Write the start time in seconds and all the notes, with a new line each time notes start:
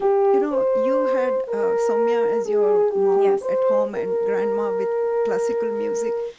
0.00 G4
0.50 C5
1.47 A#4
2.45 G#4
2.91 G4
3.41 C5
3.93 A#4